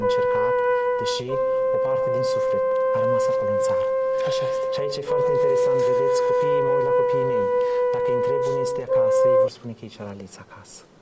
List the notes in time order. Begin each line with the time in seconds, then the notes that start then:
0.00 B4
1.27 C5
5.06 B4
8.87 C5